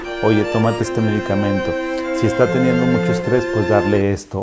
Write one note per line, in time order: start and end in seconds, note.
0.00 0.82 A#3
0.00 1.60 F4
0.00 0.82 D5
0.00 0.44 G5
0.44 0.62 A5
0.62 0.83 A#5
0.82 2.44 C4
0.82 4.02 C5
0.82 2.03 G5
1.63 2.43 E4
2.03 3.23 F5
2.44 3.22 F3
2.44 3.23 A4
3.22 4.02 F4
3.22 4.02 A5